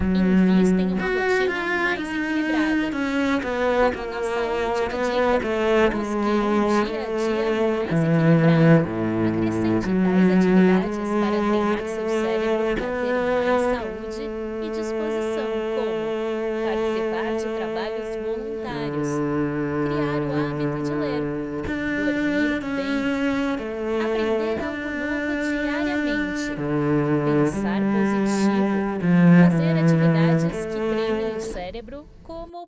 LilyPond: \new Staff \with { instrumentName = "cello" } { \time 4/4 \tempo 4 = 61 fis4 fis'8 f'8 dis'4 cis'8 b8 | ais4 b8 a8 gis4 a4 | e4 a,4 fis4 gis4 | a4 b4 a2~ |
a2. d4~ | d2 d'4 cis'4 | a4 d'2 d4 | g4. f8 e4 a4 | }